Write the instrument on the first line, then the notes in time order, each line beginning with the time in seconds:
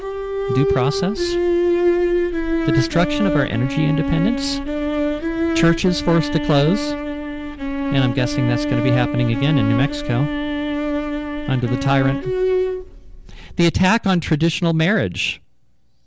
viola
0.00 G4
1.17 F4
2.32 E4
2.91 D4
3.51 C#4
4.66 D4
5.21 E4
5.84 D4
7.57 C#4
8.16 D4
9.32 C#4
9.88 D4
11.65 C#4
12.22 F#4